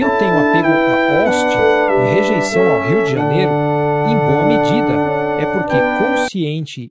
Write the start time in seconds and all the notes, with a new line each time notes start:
0.00 C#4 E4 A4 A5
0.30 D4
0.62 E4 B4 G5
1.24 B3 D4 F#5
1.57 A3
1.88 G3 E5
2.51 A3 C#4 A4
3.13 D3 D4 F#5
4.42 D4
5.03 C#4
5.66 B3 B4 G5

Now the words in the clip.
eu tenho apego a Austin e rejeição ao Rio de Janeiro, em boa medida é porque consciente